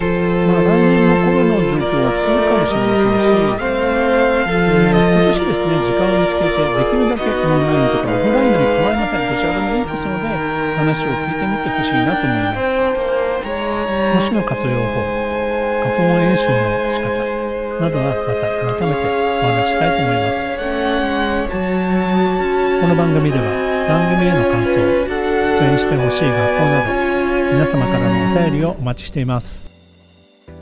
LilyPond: <<
  \new Staff \with { instrumentName = "violin" } { \time 4/4 \tempo 4 = 67 c''2 d''4 dis''4 | f''4. dis''8 d''2 | dis''4 f''2 g''4~ | g''2. ais''4 |
gis''1 | dis''4 f''2 fis''4 | a''2 gis''2 | fis''4 gis''2 ais''4 | }
  \new Staff \with { instrumentName = "violin" } { \time 4/4 a'2 ais'2 | c''4 a'4 ais'4. gis'8 | fis'4 b'4 ais'2~ | ais'2 c''4 cis''4 |
c''1~ | c''4 cis''2.~ | cis''2 dis''4 cis''8 b'8 | a'4 d''4 cis''2 | }
  \new Staff \with { instrumentName = "viola" } { \time 4/4 f'2. g'4 | c'4 f'2. | dis'2 d'4 dis'4~ | dis'1~ |
dis'1 | gis'2. cis'4 | fis'2. f'4 | fis'2 f'4 cis'4 | }
  \new Staff \with { instrumentName = "cello" } { \time 4/4 f2 ais8 a8 g4 | a4 f4 ais2 | b8 ais8 gis4 ais4 dis4~ | dis4 dis'8 d'8 c'8 ais8 gis8 g8 |
gis1~ | gis4 cis'2 a8 gis8 | fis4 cis'4 c'4 cis'4 | d'4 b4 cis'4 fis4 | }
>>